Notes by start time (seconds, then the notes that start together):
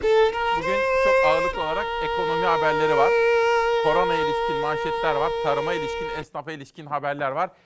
0.01 A4
0.32 A#4
0.61 C5
1.53 A#4